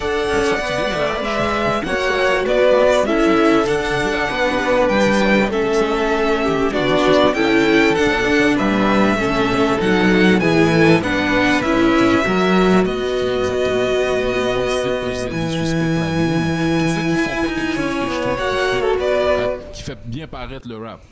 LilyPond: <<
  \new Staff \with { instrumentName = "violin" } { \time 4/4 \tempo 4 = 98 fis''2 e''4 fis''4 | d''4 e''4 fis''2 | g''4 e''2 d''4 | g''4 fis''4 e''2 |
fis''4 gis''4 fis''4 e''4~ | e''4 dis''2.~ | dis''4 gis''2.~ | gis''2 fis''8. a'16 d''4 | }
  \new Staff \with { instrumentName = "violin" } { \time 4/4 d''2. cis''4 | b'4 a'2 b'4~ | b'4 a'4. g'8 fis'4 | a'2 b'4 a'4~ |
a'4 gis'8 a'8 b'2 | ais'4 b'2.~ | b'1~ | b'4 cis''2 b'4 | }
  \new Staff \with { instrumentName = "viola" } { \time 4/4 a'4 b'2 fis'4~ | fis'4 e'4 d'2~ | d'4 cis'2 d'4 | e'4 d'2 cis'4 |
dis'4 e'4 d'4 e'4 | fis'1~ | fis'4 e'2.~ | e'2 fis'2 | }
  \new Staff \with { instrumentName = "cello" } { \time 4/4 d'8 cis'8 b8 a8 gis4 ais4 | b4 cis'4 d'4 b4 | g4 a2 b4 | cis'4 d'4 g4 a4 |
fis4 e4 b4 cis'4 | fis4 b2.~ | b4 e2. | e'8 dis'8 cis'8 b8 ais4 b4 | }
>>